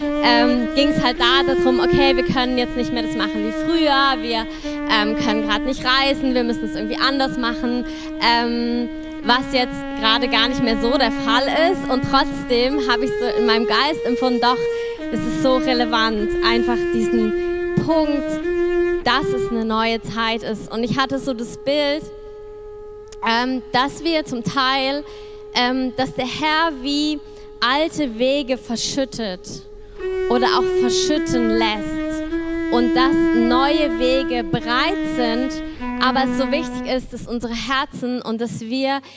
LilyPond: \new Staff \with { instrumentName = "viola" } { \time 4/4 \tempo 4 = 52 d'8 dis'8 f'4 dis'2 | d'4 dis'2. | cis'2. gis'4 | ais'4 dis'4 f'4. dis'8 |
f'8 g'8 gis'2.~ | gis'1~ | gis'2 fis'4 e'8 dis'8 | e'2 dis'4 b4 | }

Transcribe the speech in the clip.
ähm, ging es halt da darum, okay, wir können jetzt nicht mehr das machen wie früher, wir ähm, können gerade nicht reisen, wir müssen es irgendwie anders machen. Ähm, was jetzt gerade gar nicht mehr so der Fall ist. Und trotzdem habe ich so in meinem Geist empfunden, doch, es ist so relevant, einfach diesen Punkt, dass es eine neue Zeit ist. Und ich hatte so das Bild, ähm, dass wir zum Teil, ähm, dass der Herr wie alte Wege verschüttet oder auch verschütten lässt und dass neue Wege bereit sind, aber es so wichtig ist, dass unsere Herzen und dass wir